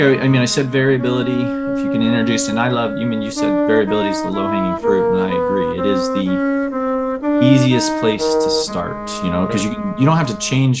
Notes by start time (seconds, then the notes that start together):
0.00 G#3
0.96 C#4
3.35 D4
3.86 D#4
4.32 E4
4.82 A#3
5.27 B3
5.76 C4
6.24 C#4
6.70 C4
7.21 D4
7.69 D#4
8.16 D#3
8.66 G#3